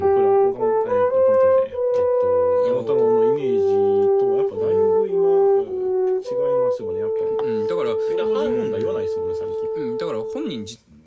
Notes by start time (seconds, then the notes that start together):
0.00 G4
0.58 A4
0.87 B4
1.10 C5
1.72 B4
2.85 A4
3.39 G4
4.53 A4
5.08 G4
5.66 F#4
6.24 B4
6.79 A4